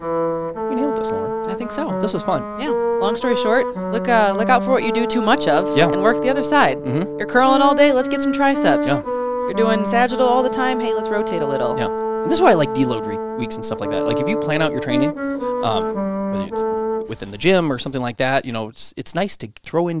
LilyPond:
\new Staff \with { instrumentName = "bassoon" } { \time 4/4 \tempo 4 = 113 e4 a2 gis8 fis8 | gis4 ais4 b4 fis4 | g4 a4 d2~ | d2 d'4 cis'4 |
d'4 b4 g4 a4~ | a1~ | a2 d2 | d'8 cis'8 b8 a8 g4 a4 | }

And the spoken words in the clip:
think we nailed this, Lauren. I think so. This was fun. Yeah. Long story short, look uh, look out for what you do too much of, Yeah. and work the other side. Mm-hmm. You're curling all day. Let's get some triceps. Yeah. You're doing sagittal all the time. Hey, let's rotate a little. Yeah. And this is why I like deload re- weeks and stuff like that. Like if you plan out your training, um, whether it's within the gym or something like that, you know, it's it's nice to throw in